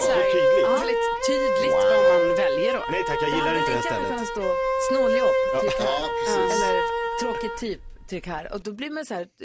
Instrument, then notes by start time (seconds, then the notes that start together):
violin
0.00 C5
0.80 A#4
1.20 C5
2.78 A#4
4.41 C5
6.00 A#4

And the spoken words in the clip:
så här, Så tydligt. väldigt tydligt vad man väljer då. Nej tack, jag det gillar hade inte det här lika gärna kunnat stället. stå snåljobb, tryck här. Ja, precis. Eller tråkigt typ, tryck här. Och då blir man så här,